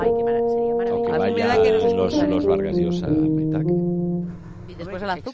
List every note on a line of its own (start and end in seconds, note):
0.00 1.52 A#3
1.52 1.80 A3
1.80 2.10 A#3
2.12 2.42 D4
2.42 2.71 G3
2.71 3.01 F3
3.06 3.64 D#3
3.64 4.25 F3